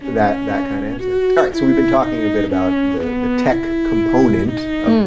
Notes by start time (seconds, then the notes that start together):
0.00 C#4
1.00 F#4
1.53 E4
2.00 D#4
2.49 C#4
3.02 B3
3.50 E4
4.47 D#4